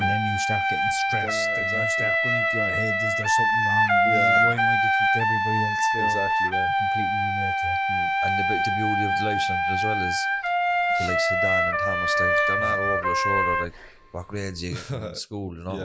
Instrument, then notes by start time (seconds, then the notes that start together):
trumpet
0.00 G5
1.27 E5
3.24 A5
3.88 F5
4.57 G5
5.20 A5
6.51 G5
10.43 F5
11.08 E5
11.72 D5
13.03 C5